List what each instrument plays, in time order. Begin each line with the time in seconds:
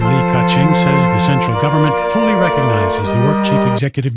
0.00 cello F3, trombone F4, saxophone A4, violin C5
1.51 cello A#3, saxophone A#4, violin D5
2.29 cello A3
3.03 cello G3, trombone G4, violin D#5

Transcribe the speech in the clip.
Li Keqiang says the central government fully recognizes the work Chief Executive